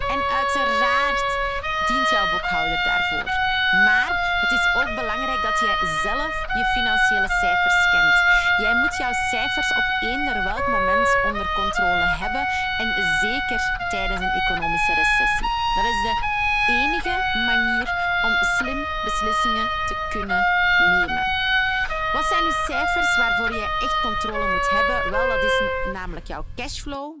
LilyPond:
\new Staff \with { instrumentName = "oboe" } { \time 4/4 \tempo 4 = 74 cis''2 dis''4 f''4 | fis''4 f''4 dis''2 | fis''4 f''2 fis''4~ | fis''4 cis''4 dis''8 f''8 fis''4~ |
fis''4 f''8 fis''8 gis''4 ais''4 | gis''4 fis''4 f''4 dis''4~ | dis''4 f''4 fis''4 dis''4 | f''4 dis''4 cis''4 c''4 | }